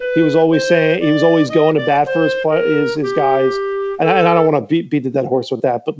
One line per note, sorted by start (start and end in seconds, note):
0.00 0.46 B4
0.50 1.00 C5
1.00 1.49 D5
1.49 1.74 D#5
1.76 2.01 D5
2.05 2.48 C5
2.48 2.97 A#4
3.01 3.99 G4
3.99 4.49 A4